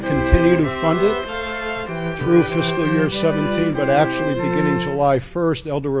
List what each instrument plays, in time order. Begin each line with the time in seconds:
0.00 cello C3, viola E4, oboe G4, violin C5
0.61 cello C4, viola G4, oboe C5, violin E5
0.91 cello B3
1.24 cello A3, viola A4, violin F5
1.86 cello E3, viola G4, violin G5
2.17 cello D3, oboe B4
2.47 cello E3, oboe C5
2.82 cello F3
3.10 cello G3, oboe B4, violin D5
3.40 viola F4
3.72 cello C3, viola E4, oboe G4, violin C5
4.33 cello F3, viola F4, oboe A4